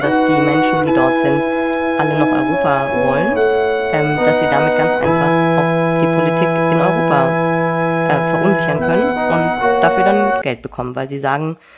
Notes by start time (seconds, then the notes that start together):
0.00 D#4 F#4 B4 F#5
0.85 E4 G#5
2.10 D#4
2.49 C#4 C#5
2.93 B3
3.34 A3 F#5
4.15 B3 D#4 B4
5.03 E3 E4 G#5
8.77 B3 F#5
9.15 D#4
9.60 A#3 F#4 C#5